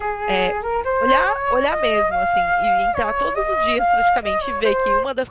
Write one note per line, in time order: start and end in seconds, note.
0.00 0.62 G#4
0.62 0.83 A#4
0.84 1.25 C5
1.25 1.67 C#5
1.68 2.10 D#5
2.11 2.94 F5
2.94 3.35 C#5
3.35 3.77 D#5
3.78 4.20 F5
4.22 4.41 D#5
4.41 4.62 C#5
4.63 5.05 C5